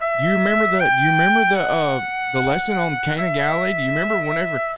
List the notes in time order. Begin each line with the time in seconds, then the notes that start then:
0.00 E5
0.79 G5
1.56 F#5
3.17 E5